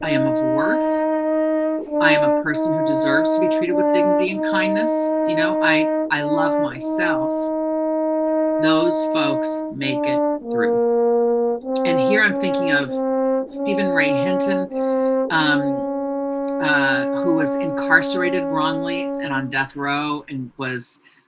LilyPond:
\new Staff \with { instrumentName = "horn" } { \time 4/4 \tempo 4 = 98 dis'2. d'4 | dis'2 d'4 dis'4~ | dis'2 d'4 dis'4~ | dis'1 |
d'4 ais2 c'4 | cis'4 c'4 cis'2 | c'4 cis'2.~ | cis'1 | }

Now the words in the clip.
I am of worth, I am a person who deserves to be treated with dignity and kindness. You know, I I love myself. Those folks make it through. And here I'm thinking of Stephen Ray Hinton, um, uh, who was incarcerated wrongly and on death row and was